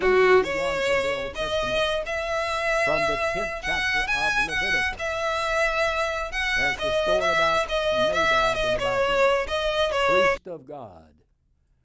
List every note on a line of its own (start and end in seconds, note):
0.01 0.43 F#4
0.43 1.33 C#5
1.35 2.03 D#5
2.06 3.62 E5
3.62 4.07 F#5
4.07 4.48 G#5
4.48 4.93 F#5
4.98 6.31 E5
6.31 6.76 F#5
6.78 7.20 D#5
7.20 7.65 E5
7.69 8.12 D#5
8.12 8.54 E5
8.54 8.77 D#5
8.79 9.47 C#5
9.47 9.91 D#5
9.91 10.36 C#5